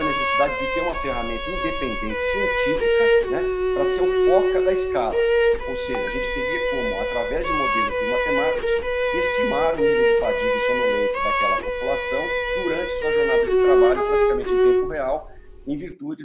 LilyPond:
\new Staff \with { instrumentName = "viola" } { \time 4/4 \tempo 4 = 129 cis''4 c''4 cis''2~ | cis''8 b'4. ais'4 fis'4~ | fis'2. ais'4 | b'1 |
cis''4 b'4. ais'8 b'4~ | b'4 ais'4 b'2 | cis''4 b'2. | ais'4 fis'4 gis'4 fis'4 | }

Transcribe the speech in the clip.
a necessidade de ter uma ferramenta independente, científica, né, para ser o foco da escala. Ou seja, a gente teria como, através de modelos biomatemáticos, estimar o nível de fadiga e sonolência daquela população durante sua jornada de trabalho, praticamente em tempo real, em virtude